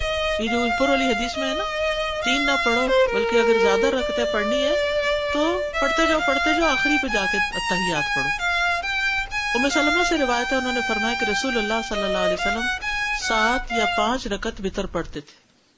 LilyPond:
\new Staff \with { instrumentName = "violin" } { \time 4/4 \tempo 4 = 136 dis''4 f''2 dis''4~ | dis''4 f''4. c''8 ais'4~ | ais'4 d''2.~ | d''4 e''4 f''4 g''4 |
gis''4 ais''4 gis''4 f''4 | g''4 gis''4 f''4 g''4~ | g''2. dis''4 | f''8 fis''8 gis''4 fis''4 f''4 | }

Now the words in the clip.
یہ جو اوپر والی حدیث میں ہے نا، تین نہ پڑھو، بلکہ اگر زیادہ رکتیں پڑھنی ہے تو پڑھتے جاؤ پڑھتے جاؤ، آخری پہ جا کے تحیات پڑھو۔ ام سلمہ سے روایت ہے، انہوں نے فرمایا کہ رسول اللہ صلی اللہ علیہ وسلم سات یا پانچ رکت وطر پڑھتے تھے۔